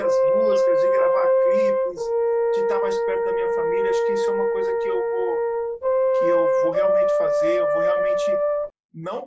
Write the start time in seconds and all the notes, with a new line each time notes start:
0.00 C5
1.96 A#4
5.81 C5
6.73 D5